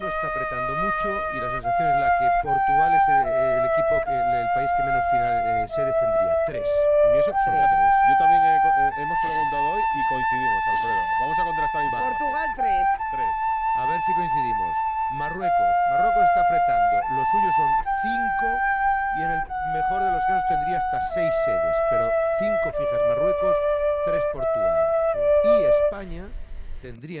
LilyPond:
\new Staff \with { instrumentName = "flute" } { \time 4/4 \tempo 4 = 74 dis''2 f''4 g''4 | e''4 f''2 e''4 | d''4 g''2 a''4~ | a''2.~ a''8 g''8 |
a''2. f''4~ | f''4 a''4 g''2 | fis''2 e''2 | d''2 e''4 d''4 | }